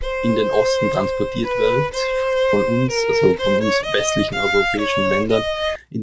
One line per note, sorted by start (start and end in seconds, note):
0.02 1.43 C5
1.43 1.91 B4
1.92 2.88 C5
2.88 3.36 A#4
3.38 3.61 C5
3.61 3.83 C#5
3.83 4.31 D#5
4.32 4.78 F5
4.78 5.26 C#5
5.30 5.76 D#5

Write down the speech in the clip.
in den Osten transportiert wird von uns, also von uns westlichen europäischen Ländern, in